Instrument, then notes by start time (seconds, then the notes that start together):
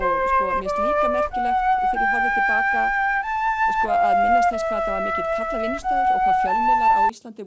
flute
0.00 C5
0.64 D5
1.30 F#5
1.94 G5
3.22 A5
3.87 F5
4.51 E5
5.82 F#5
6.46 A5